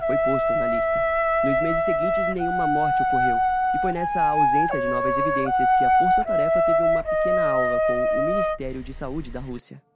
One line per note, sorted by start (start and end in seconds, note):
0.00 2.34 E5
2.37 3.93 F#5
3.95 4.70 G#5
4.70 5.45 C#5
5.45 6.23 F#5
6.25 7.03 E5
7.04 8.60 D#5